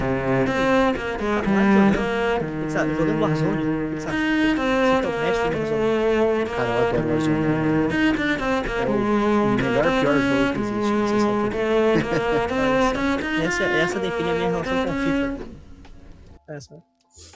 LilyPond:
\new Staff \with { instrumentName = "cello" } { \time 4/4 \tempo 4 = 125 c4 c'4 ais8 gis8 g4 | ais4 dis2.~ | dis8 dis'4 c'4 ais4 a8~ | a4. ais4 dis4.~ |
dis8 dis'8 d'8 c'8 ais8 gis4. | ais8 c'8 cis'4 gis2 | a4 ais4 c'4 cis'8 dis'8 | f'4 ais4. c'8 cis'4 | }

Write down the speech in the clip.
irmão. E a gente faz live jogando. Que que você, jogando Warzone. O que, que você acha, Tutu? Você que é o mestre do Warzone. Cara, eu adoro Warzone. É, é o melhor, pior jogo que existe, né? Você sabe por quê. Olha só. Essa, essa define a minha relação com FIFA também. Essa.